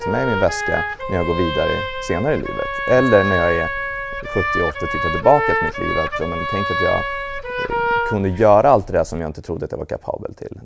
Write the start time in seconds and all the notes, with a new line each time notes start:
0.00 A#4
0.46 G#4
0.99 C5
2.44 C#5
4.24 D5
4.74 C#5
5.23 A4
5.73 C#5
6.11 D5
6.20 C#5
7.43 B4
7.69 A#4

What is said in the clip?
ta med i min väska när jag går vidare senare i livet. Eller när jag är 70-80 och tittar tillbaka på mitt liv. Att, men, tänk att jag kunde göra allt det där som jag inte trodde att jag var kapabel till.